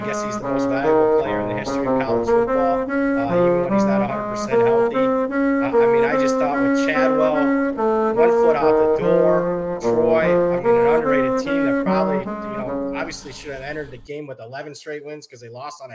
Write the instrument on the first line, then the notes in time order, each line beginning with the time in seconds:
bassoon
0.00 G#3
0.42 C#3
0.82 D#3
1.24 G#2
1.65 C#3
1.84 C3
2.06 A#2
2.25 A#3
2.46 C4
2.86 C#4
3.28 F3
3.68 G3
4.07 G#3
4.50 A#3
4.93 C4
5.29 C#4
5.71 A#3
6.09 C4
6.50 C#4
6.93 C4
7.32 C#4
7.76 A3
8.14 A#3
8.60 D#3
8.99 F3
9.81 A#2
10.21 F3
10.62 A#3
11.03 C4
11.44 C#4
11.85 F#3
12.24 G#3
12.65 C#3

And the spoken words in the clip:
guess he's the most valuable player in the history of college football, uh, even when he's not 100% healthy. I, I mean, I just thought with Chadwell, one foot out the door, Troy, I mean, an underrated team that probably, you know, obviously should have entered the game with 11 straight wins because they lost on a